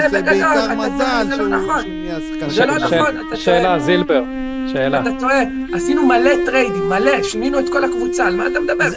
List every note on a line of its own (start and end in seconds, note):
0.00 1.61 C#4
1.61 3.63 D#4
3.67 4.07 D4
4.07 5.68 C4
5.68 6.49 F4
6.50 7.31 G4
7.32 8.94 F4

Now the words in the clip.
בעיקר מזל נכון. שהוא נהיה שחקן. זה לא נכון, אתה טועה. שאלה, זילבר. שאלה. אתה טועה, עשינו מלא טריידים, מלא, שינינו את כל הקבוצה, על מה אתה מדבר?